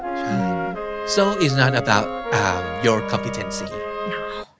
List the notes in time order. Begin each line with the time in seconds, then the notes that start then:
0.00 C#4 F4 G#4 F5
0.37 F#4 A#4
0.72 G#3 G#4 C5 D#5
1.47 C#4 C#5 F5
1.87 C4
2.23 A#3 A#4
2.61 G#3
2.98 G3 D#5
3.69 G#3 G#4 C5